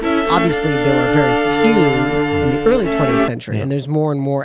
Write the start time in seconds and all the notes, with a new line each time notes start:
0.00 C#4 E4 A4 E5
0.25 A3 C#4
0.48 D4 F5
1.45 D3
2.82 A3 C#4 E5
3.08 G4